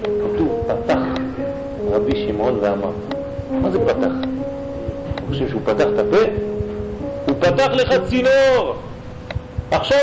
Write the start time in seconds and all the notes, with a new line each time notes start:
0.00 G#3
0.46 A#3
0.88 C4
1.37 C#4
1.76 G#3
3.08 C#4
3.49 C4
3.75 A#3
3.95 C4
4.36 C#4
5.27 C#3
5.69 G#3
6.99 C#4
7.44 C#3
7.90 F#3